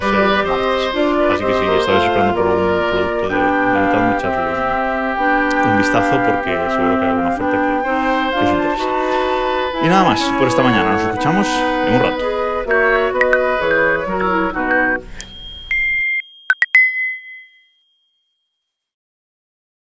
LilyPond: <<
  \new Staff \with { instrumentName = "flute" } { \time 4/4 \tempo 4 = 128 d''4 dis''4 d''4 dis''4 | f''4 d''2 g''4 | f''4 e''2 g''4~ | g''8. f''4 e''4. f''8 g''16~ |
g''4.~ g''16 f''8 a''4.~ a''16~ | a''8. gis''2 fis''4~ fis''16~ | fis''2 dis''4 e''4 | dis''4 cis''2 b'4 | }
  \new Staff \with { instrumentName = "oboe" } { \time 4/4 b'4 c''4. b'8 c''4~ | c''4 ais'2 g'4~ | g'1~ | g'1~ |
g'8. c''2 b'4~ b'16~ | b'4.~ b'16 cis''2 b'16~ | b'2. cis''4 | b'2 ais'4 fis'4 | }
  \new Staff \with { instrumentName = "clarinet" } { \time 4/4 g'2 f'4 g'4 | f'2. d'4~ | d'4 c'2 d'4~ | d'4.~ d'16 c'2 d'16~ |
d'8. dis'4 f'4 fis'4~ fis'16~ | fis'8. e'2. dis'16~ | dis'2 gis'4 fis'4~ | fis'4 gis'4 fis'8 e'8 dis'4 | }
  \new Staff \with { instrumentName = "bassoon" } { \time 4/4 g4 c'4 d'4 c'8 ais8 | a4 ais2 b4~ | b4 c'2 b4~ | b4.~ b16 c'2 b16~ |
b8. c'4 d'4 dis'4~ dis'16~ | dis'8. e'8 dis'8 cis'8 b8 a4 b16~ | b2. ais4 | b4 e4 fis4 b,4 | }
>>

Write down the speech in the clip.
es el martes. Así que si estabais esperando por algún producto de, de Netatmo, echadle un, un vistazo porque seguro que hay alguna oferta que, que os interesa. Y nada más por esta mañana, nos escuchamos en un rato.